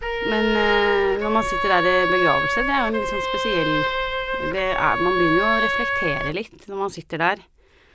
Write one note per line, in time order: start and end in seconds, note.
0.01 1.19 A#4
1.20 2.93 C#5
2.93 4.54 C5
4.56 6.32 C#5